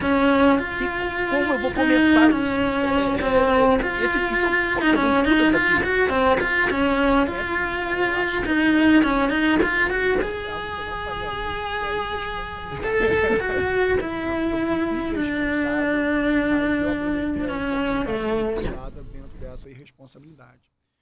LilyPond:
\new Staff \with { instrumentName = "cello" } { \time 4/4 \tempo 4 = 103 cis'4 f'2 dis'4 | cis'4. c'4 f'4.~ | f'16 dis'16 cis'8 dis'8 f'8 fis'8 c'8 f'8 cis'8~ | cis'8 f'2 dis'4 cis'8 |
dis'8 f'8 fis'8 gis'2~ gis'8~ | gis'2 a'4 fis'4 | e'2 d'2~ | d'2 cis'4 a4 | }